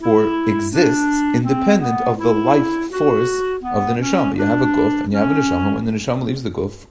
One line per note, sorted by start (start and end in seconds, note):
0.00 0.71 E4
0.71 1.42 D4
1.42 1.79 C4
1.79 2.16 B3
2.18 2.89 E4
2.89 3.60 F#4
3.60 3.97 B3
3.98 4.35 C#4
4.35 5.08 D4
5.11 5.84 C#4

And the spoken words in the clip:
or exists independent of the life force of the neshama. You have a guf and you have a neshama. When the neshama leaves the guf,